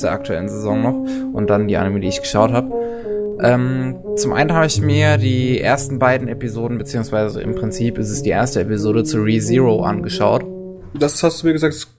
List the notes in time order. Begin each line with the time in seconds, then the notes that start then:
0.00 C#4
0.67 C4
1.34 G#3
2.03 C#4
2.36 C4
2.70 A#3
3.03 G#3
3.38 F#3
4.04 G#3
4.73 G#2
5.39 C#3
7.42 F#3
8.12 C#3
8.75 D#3
9.46 F3
10.11 F#3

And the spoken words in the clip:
der aktuellen Saison noch und dann die Anime, die ich geschaut habe. Ähm, zum einen habe ich mir die ersten beiden Episoden, beziehungsweise im Prinzip ist es die erste Episode zu ReZero angeschaut. Das hast du mir gesagt, es